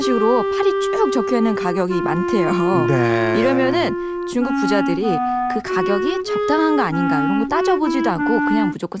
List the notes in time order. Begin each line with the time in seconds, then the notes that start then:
0.00 G4
1.87 F4
4.37 C#4
4.99 B3
5.64 F#4
6.23 G#4
6.88 C#4
7.49 F#4
7.80 E4
8.14 D4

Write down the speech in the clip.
식으로 팔이 쭉 적혀 있는 가격이 많대요. 네. 이러면은 중국 부자들이 그 가격이 적당한가 아닌가 이런 거 따져보지도 않고 그냥 무조건